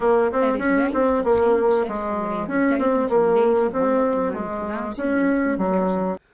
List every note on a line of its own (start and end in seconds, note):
0.00 0.31 A#3
0.32 0.58 C4
0.58 0.89 C#4
0.93 1.24 C4
1.24 1.86 A#3
1.88 2.47 G#3
2.47 2.78 C#4
2.78 3.09 C4
3.09 3.71 A#3
3.72 4.33 C4
4.33 4.95 G#3
4.96 5.58 C#4
5.58 6.17 F#3